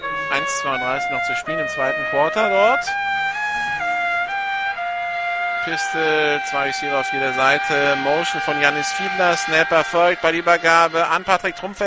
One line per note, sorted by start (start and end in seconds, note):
0.01 0.72 C#5
0.72 0.95 F#5
0.95 1.43 F5
1.45 2.36 D#5
2.36 2.84 F5
2.85 3.33 G5
3.33 3.79 G#5
3.79 4.27 F5
4.27 4.75 G5
4.76 5.70 F5
5.70 9.98 G5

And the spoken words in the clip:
1,32 noch zu spielen im zweiten Quarter dort. Piste, zwei Receiver auf jeder Seite. Motion von Janis Fiedler. Snap erfolgt bei der Übergabe an Patrick Trumpfer.